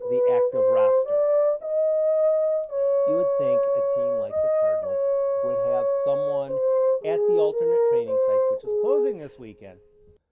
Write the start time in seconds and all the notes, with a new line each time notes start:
0.00 B4
0.51 C5
1.05 D5
1.61 D#5
2.69 C#5
4.30 D#5
4.83 C#5
6.47 C5
7.01 G#4
7.52 A#4
8.06 C5
8.63 G#4